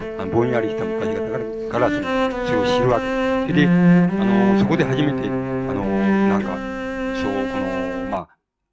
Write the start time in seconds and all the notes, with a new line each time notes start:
0.00 A3
1.76 D4
2.03 C4
2.31 B3
2.90 C4
3.51 F3
4.09 G3
4.65 C3
5.81 G3
6.43 C4